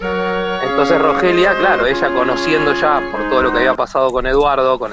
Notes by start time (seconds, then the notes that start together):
0.00 F#3 A#4 C#5 F#5
0.60 C#4 G#4 F5
1.24 G#3 C5 D#5
1.54 F#4
1.85 C#3 F4 G#4 C#5
3.12 G#3 D#4 C5
3.42 F#4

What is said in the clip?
entonces Rogelia, claro, ella conociendo ya por todo lo que había pasado con Eduardo, con